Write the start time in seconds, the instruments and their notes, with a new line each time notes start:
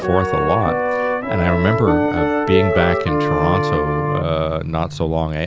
0.00 tuba F#3, trombone F#4, horn A#4, trumpet C#5
0.60 tuba B3, horn B4, trumpet D5
1.22 tuba C#4, trombone E4, horn A4, trumpet E5
1.83 tuba D4, trombone D4, trumpet F#5
2.16 trombone A4, horn D5
2.47 tuba A3, horn C#5, trumpet E5
2.73 trombone G4
3.04 tuba D3, trombone F4, horn A4, trumpet D5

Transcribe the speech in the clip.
forth a lot. And I remember uh, being back in Toronto uh, not so long